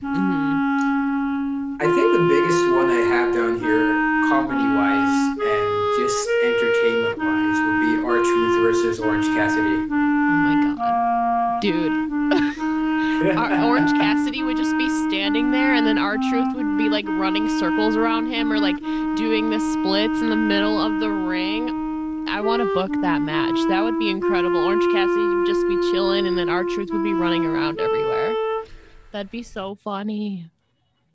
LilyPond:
\new Staff \with { instrumentName = "clarinet" } { \time 4/4 \tempo 4 = 67 cis'2 f'2 | dis'4 cis'4 gis'4 ais'4 | dis'4 f'4 dis'4 d'4 | ais4 dis'8 d'8 dis'4 d'4 |
dis'4 d'4 c'8 d'8 dis'4~ | dis'8 d'8 dis'2.~ | dis'4 g'8 d'8 e'4 f'4~ | f'2 e'4 a'4 | }